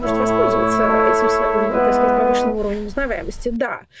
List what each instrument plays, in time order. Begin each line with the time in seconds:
0.00 bassoon A2, clarinet A3, oboe E4, flute C#5
0.86 bassoon A3
1.68 bassoon G#3, clarinet B3, flute B4